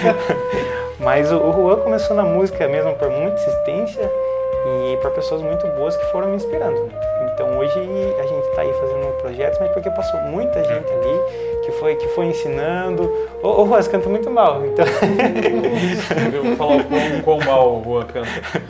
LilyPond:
\new Staff \with { instrumentName = "horn" } { \time 4/4 \tempo 4 = 122 b'2 d''4. cis''8 | d''4 cis''4 d''2 | c''2. d''4~ | d''4 ais'4 dis''4 d''4 |
c''2. d''4 | e''4 d''4 c''4 ais'4~ | ais'2 a'4 ais'4~ | ais'4. gis'4 g'8 f'4 | }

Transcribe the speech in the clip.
Mas o, o Juan começou na música mesmo por muita insistência e por pessoas muito boas que foram me inspirando. Então hoje a gente está aí fazendo projetos, mas porque passou muita gente ali que foi, que foi ensinando. O, o Juan canta muito mal, então. Eu vou falar o quão, quão mal o Juan canta.